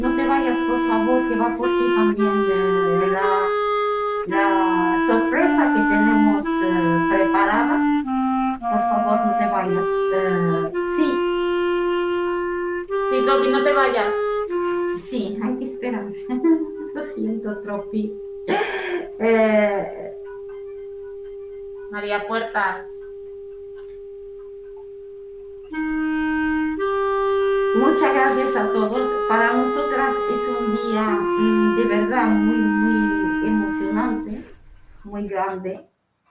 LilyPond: \new Staff \with { instrumentName = "clarinet" } { \time 4/4 \tempo 4 = 56 e'4. f'8 g'4 gis'4 | e'4 d'4 e'4 d'8 c'8 | ais4 g'4 f'2 | g'4 gis'8 f'8 g'2~ |
g'1~ | g'1 | dis'4 g'2 gis'4~ | gis'4 f'4 dis'2 | }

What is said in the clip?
No te vayas, por favor, que va por ti también eh, la, la sorpresa que tenemos eh, preparada. Por favor, no te vayas. Eh, sí, Sí, Tropip, no te vayas. sí, hay que esperar. Lo siento, Tropip. Eh, María Puertas. Muchas gracias a todos. Para nosotras es un día mm, de verdad muy, muy emocionante, muy grande.